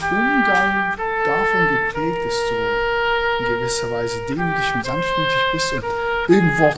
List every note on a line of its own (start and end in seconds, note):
0.00 0.97 G4
0.97 1.94 A4
1.94 4.35 A#4
4.36 4.84 G4
4.84 5.81 C5
5.82 6.29 A#4
6.29 6.75 G#4